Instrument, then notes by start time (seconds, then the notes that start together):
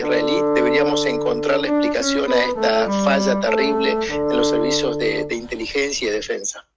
bassoon
0.00 D3
1.64 D4
1.99 C#4
2.25 B3
2.54 A3
2.85 G3
3.45 A3
4.08 D3